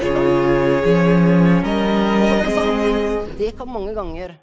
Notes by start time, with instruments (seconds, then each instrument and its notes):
0.00 cello C#3, viola F4, violin G#4 C#5
0.83 cello F3, viola C#4
1.62 cello G3, violin A#4 D#5
2.41 cello G#3, viola C4, violin G#4